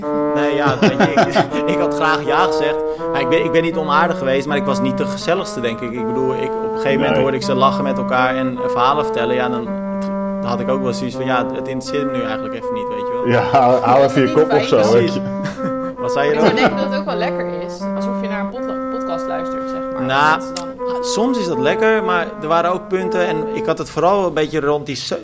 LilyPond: \new Staff \with { instrumentName = "bassoon" } { \time 4/4 \tempo 4 = 81 d4 cis4 d4 dis4 | e4 fis4 g4 gis4 | a2 g4 c'8 b8 | a4 g2 c4 |
c'4 b2 c'4 | g4 c'8 b8 a8 g8 f4 | g4 c'2. | b4 a4 gis4 a4 | }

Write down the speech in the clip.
nee, ja, je, ik, ik, had graag ja gezegd. Maar ik, ben, ik ben niet onaardig geweest, maar ik was niet de gezelligste, denk ik. Ik bedoel, ik, op een gegeven moment hoorde ik ze lachen met elkaar en verhalen vertellen. Ja, dan dan had ik ook wel zoiets van, ja, het interesseert me nu eigenlijk even niet, weet je wel. Ja, hou, even je kop of zo. Weet je. Wat zei je dan? Ik denken dat het ook wel lekker is, alsof je naar een podcast luistert, zeg maar. Nou, dan... soms is dat lekker, maar er waren ook punten en ik had het vooral een beetje rond die,